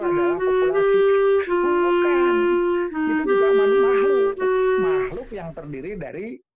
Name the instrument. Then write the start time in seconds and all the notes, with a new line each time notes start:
clarinet
0.00 F4
0.36 F#4
0.72 G4
1.46 F4
2.90 D#4
3.25 G4
4.36 F#4